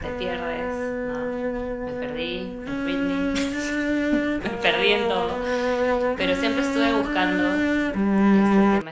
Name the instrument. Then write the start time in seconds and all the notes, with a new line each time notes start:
cello
0.02 B3
2.66 C#4
3.52 D4
4.44 A#3
5.29 B3
6.19 C#4
7.05 D4
7.94 G3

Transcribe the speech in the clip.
te pierdes, ¿no? Me perdí en Britney, me perdí en todo, pero siempre estuve buscando este tema